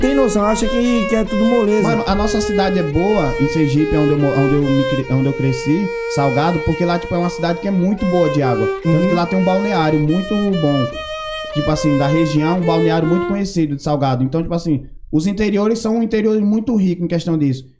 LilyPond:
\new Staff \with { instrumentName = "violin" } { \time 4/4 \tempo 4 = 143 gis'4 ais'8 c''8 cis''4 c''4 | ais'4 gis'2 ais'4~ | ais'4 gis'4 g'4 c''4 | ais'1~ |
ais'2. c''4 | g'4 c''4 ais'2 | dis''4 d''4 dis''4. d''8 | c''4. ais'8 a'4 f'4 | }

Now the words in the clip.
tem noção, acha que, que é tudo moleza. Mano, a nossa cidade é boa, em Sergipe, onde eu, onde eu, me, onde eu cresci, Salgado, porque lá, tipo, é uma cidade que é muito boa de água. Tanto Uhum. que lá tem um balneário muito bom. Tipo assim, da região, um balneário muito conhecido de Salgado. Então, tipo assim, os interiores são um interior muito rico em questão disso.